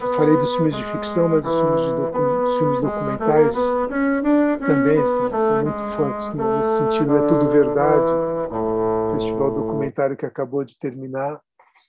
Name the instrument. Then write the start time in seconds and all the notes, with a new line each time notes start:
bassoon
0.00 B3
0.71 G#3
1.42 E3
2.11 B3
2.82 G#3
3.19 A3
3.35 A#3
3.53 B3
3.89 C#4
4.22 D4
4.59 C#4
4.94 B3
5.31 A3
5.63 G#3
6.37 A3
7.06 D3
7.77 E3
8.49 A2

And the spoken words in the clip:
Falei dos filmes de ficção, mas os filmes de docu os filmes documentais também são são muito fortes nesse sentido. É tudo verdade. Festival documentário que acabou de terminar